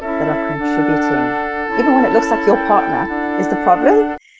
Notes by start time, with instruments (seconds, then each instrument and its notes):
0.00 bassoon C#4, clarinet E4, oboe A4, flute E5
0.56 clarinet D4, bassoon D4, flute F#5
1.67 bassoon C#4, clarinet E4, flute A5
2.51 flute G5
3.07 bassoon D4, flute F#5
3.62 clarinet D4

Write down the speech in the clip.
that are contributing, even when it looks like your partner is the problem,